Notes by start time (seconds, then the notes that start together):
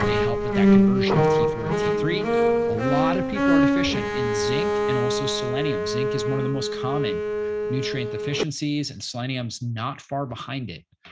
0.00 G#3
0.53 G3
1.14 D#3
1.70 G#3
2.24 A#3
2.78 C4
3.34 C#4
3.92 G#3